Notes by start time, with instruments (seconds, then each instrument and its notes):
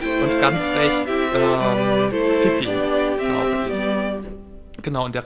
0.00 cello A3, viola E4, violin C5 G5
0.27 violin F5
0.52 cello B3, viola D4, violin D5
1.05 cello C4, viola E4, violin G4 E5
1.31 viola F4, violin A4
1.58 cello G3, viola G4, violin B4 D5
2.10 cello A3, viola E4, violin A4 C5
2.63 cello B3, viola D4, violin G4 D5
3.17 cello C4, viola C4, violin E5
3.66 cello G3, viola B3, violin D5